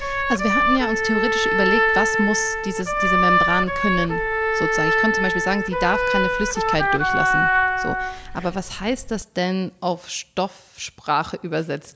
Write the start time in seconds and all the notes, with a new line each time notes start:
0.00 C#5
0.38 D5
0.79 A4
2.85 D5
3.66 C#5
4.09 A4
5.71 B4
6.55 A4
6.78 G4
6.98 F#4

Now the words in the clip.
Also wir hatten ja uns theoretisch überlegt, was muss dieses, diese Membran können, sozusagen. Ich konnte zum Beispiel sagen, sie darf keine Flüssigkeit durchlassen. So. Aber was heißt das denn auf Stoffsprache übersetzt?